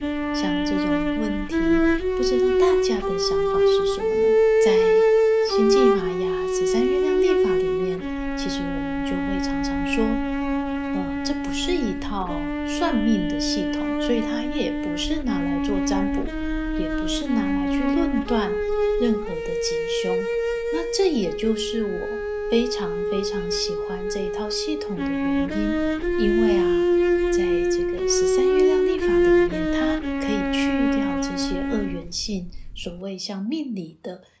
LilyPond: \new Staff \with { instrumentName = "viola" } { \time 4/4 \tempo 4 = 60 d'4. e'8 fis'4 g'4 | a'4. g'8 fis'2 | cis'1~ | cis'16 d'2. cis'8.~ |
cis'16 dis'4 cis'4 gis'4 ais'8.~ | ais'4~ ais'16 gis'2~ gis'8.~ | gis'4 cis'8 dis'8 f'2 | fis'4 f'8 dis'8 cis'2 | }